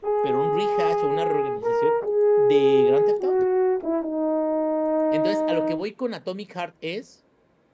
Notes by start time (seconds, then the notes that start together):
0.03 G#4
1.62 A#4
2.02 G#4
3.19 F#4
3.83 E4
4.02 D#4